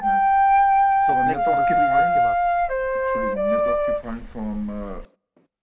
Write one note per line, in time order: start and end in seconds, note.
0.00 1.34 G5
1.34 2.68 F5
2.68 3.35 C5
3.35 4.02 D5